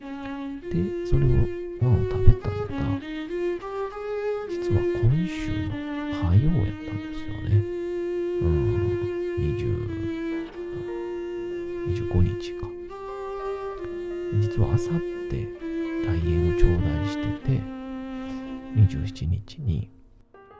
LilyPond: \new Staff \with { instrumentName = "viola" } { \time 4/4 \tempo 4 = 100 cis'4 f'2 fis'4 | gis'8 cis'8 dis'8 f'8 g'8 gis'4 f'8~ | f'8 dis'4 d'4 dis'4.~ | dis'8 f'2.~ f'8~ |
f'8 e'4 f'2~ f'8~ | f'4. g'4. f'4~ | f'2 e'4 f'4 | d'4 c'2. | }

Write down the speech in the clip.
で、それを、ご飯を食べたのが、実は今週の火曜やったんですよね。うん、20、25日か。で実はあさって大宴を頂戴してて、27日に